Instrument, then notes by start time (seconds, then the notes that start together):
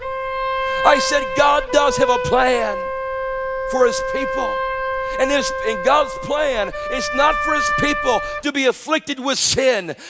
oboe
0.00 C5
1.67 B4
2.51 C5
6.71 D5